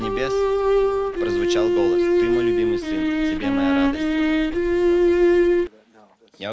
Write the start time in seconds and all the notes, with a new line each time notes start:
0.00 G4
1.15 F4
2.82 D#4
3.41 C#4
3.94 D#4
4.53 F4